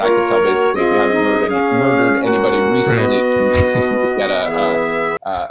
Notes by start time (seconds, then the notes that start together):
0.00 A#3 F4 A#4 C#5
0.41 F#4
0.73 C4 F4 G#4 D#5
1.11 D#4
1.48 C#4 F5
2.22 A#3 F#4 F#5
2.95 B3 D#5
3.72 B2
4.44 E3 G#4 E5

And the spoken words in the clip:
I could tell. Basically, if you haven't murdered any, murdered anybody recently, right. you, you get a a,